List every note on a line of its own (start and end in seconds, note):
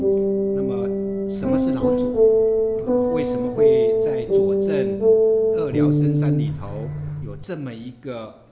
0.00 1.43 G3
1.43 1.79 C4
1.81 2.14 B3
2.14 2.85 A3
2.86 3.56 B3
3.56 4.27 A3
4.28 4.99 G3
4.99 5.71 A3
5.72 6.43 D3